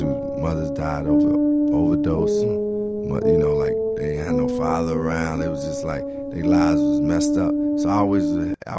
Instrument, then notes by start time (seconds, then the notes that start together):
tuba
0.00 C#4
1.05 D4
2.14 G#3
3.20 A3
4.27 B3
5.34 C#4
6.41 D4